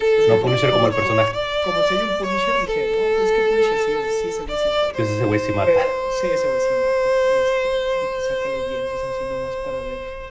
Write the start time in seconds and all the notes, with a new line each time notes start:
0.00 A4
0.47 D5
0.90 C#5
1.33 D5
2.23 C#5
2.67 A4
4.48 D5
4.93 C5